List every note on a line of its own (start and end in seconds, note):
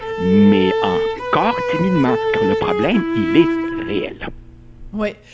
0.00 1.17 A4
1.18 2.05 B4
2.05 2.62 A4
2.62 2.91 G#4
2.92 4.09 E4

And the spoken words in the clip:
mais encore timidement, car le problème, il est réel. Oui.